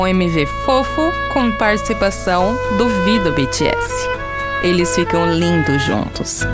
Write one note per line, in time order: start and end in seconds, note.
0.00 2.38 C#5
2.38 3.58 B4
3.58 3.88 A#4
3.88 4.17 B4
4.17 4.77 C#5
4.78 5.05 B4
5.05 5.35 A4
5.41 5.97 G#4